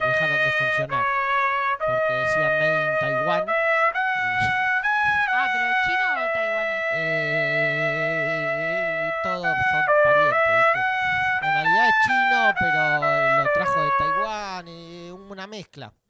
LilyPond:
\new Staff \with { instrumentName = "trumpet" } { \time 4/4 \tempo 4 = 134 dis''2 cis''2 | dis''2.~ dis''8. e''16~ | e''8. fis''2 gis''4 fis''16~ | fis''4.~ fis''16 e''2~ e''16~ |
e''1~ | e''4 fis''4 d''4 e''4 | fis''4. g''8 a''4 g''4 | fis''4 e''4 d''8 cis''4. | }